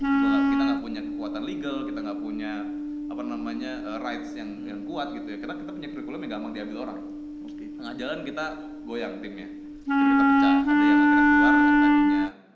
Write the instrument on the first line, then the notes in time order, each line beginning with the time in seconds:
clarinet
0.00 C#4
0.79 D4
9.86 C#4
10.64 D4